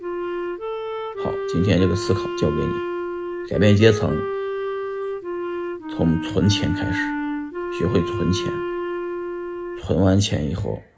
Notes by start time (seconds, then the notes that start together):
0.00 F4
0.58 A4
1.14 G4
1.75 F4
3.50 G4
3.77 G#4
4.06 G4
5.21 F4
5.78 D#4
6.37 D4
7.51 F4